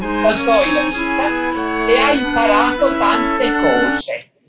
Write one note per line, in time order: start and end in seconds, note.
0.00 0.30 G#3
0.00 0.30 D#4
0.00 0.32 C5
0.00 1.55 G#5
0.30 0.61 A#3
0.30 0.61 C#4
0.36 0.92 C#5
0.62 0.92 C4
0.62 0.93 D#4
0.92 1.23 C#4
0.92 2.18 E4
0.92 1.54 G#4
1.27 1.54 B3
1.54 2.16 A3
1.54 2.16 C#5
1.54 2.78 F#5
2.16 2.80 B3
2.16 2.77 D4
2.16 3.09 B4
2.77 3.40 C#4
2.77 3.39 E4
2.77 3.39 E5
3.11 4.01 A4
3.40 4.01 D4
3.40 3.70 D4
3.40 4.01 F#5
3.70 4.01 C#4